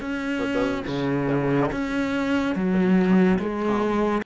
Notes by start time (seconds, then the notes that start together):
0.00 C#4
0.86 C#3
1.71 C#4
2.55 F#3
3.38 G#3